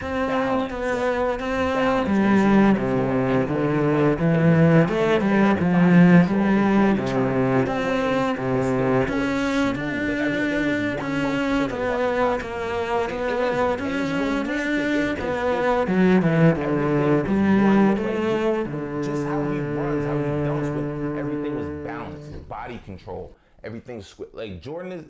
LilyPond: \new Staff \with { instrumentName = "cello" } { \time 4/4 \tempo 4 = 86 c'4 b4 c'4 g4 | c4 d4 e4 a8 g8 | f4 g4 c4 c'4 | c4 cis'4 d'4.~ d'16 cis'16~ |
cis'8. b4 ais4 b4 cis'16~ | cis'8. d'4 b4 fis8 e8 d16~ | d8. g4 a4 d4~ d16~ | d1 | }